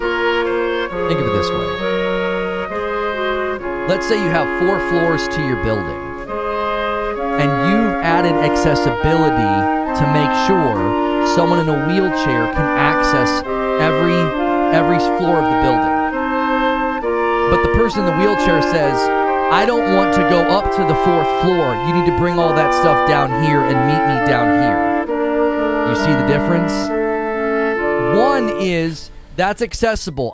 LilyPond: <<
  \new Staff \with { instrumentName = "flute" } { \time 4/4 \tempo 4 = 67 cis''2 dis''2 | cis''2. dis''4 | f''2 g''4 a''4 | ais''4 g''2 dis''4 |
f''4 g''4 a''4 ais''4 | gis''4 g''4 f''4 g''4 | a''4 g''4 a''8 g''8 f''4 | d''4 e''2 d''4 | }
  \new Staff \with { instrumentName = "oboe" } { \time 4/4 ais'8 c''8 cis''2 c''4 | gis'2. c''4 | cis''4 ais'2 c''4 | ais'4. c''8 d''4 c''4~ |
c''8 ais'4. c''4 d''4 | c''4 ais'8 c''8 d''4 c''4~ | c''4 d''4 a'2 | ais'2 a'2 | }
  \new Staff \with { instrumentName = "clarinet" } { \time 4/4 f'4 gis'4 ais'4 gis'8 fis'8 | f'2. gis'4~ | gis'4 f'4 dis'4 c'4 | f'4 dis'4 d'4 g'4 |
f'4 dis'2 f'4 | dis'8 f'8 g'4 ais'4 g'4 | f'2 e'4 d'8 e'8 | d'2~ d'8 cis'8 f'4 | }
  \new Staff \with { instrumentName = "bassoon" } { \time 4/4 ais4 f4 fis4 gis4 | cis2. gis4 | cis'4 d'4 dis'2 | d'4 dis'4 b4 c'4 |
d'4 dis'4 c'4 ais4 | c'8 d'8 dis'4 d'4 e'4 | f'4 b4 cis'4 d'4 | ais8 a8 g4 a4 d4 | }
>>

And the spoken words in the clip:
Think of it this way. Let's say you have four floors to your building, and you've added accessibility to make sure someone in a wheelchair can access every every floor of the building. But the person in the wheelchair says, I don't want to go up to the fourth floor. You need to bring all that stuff down here and meet me down here. Do you see the difference? One is that's accessible.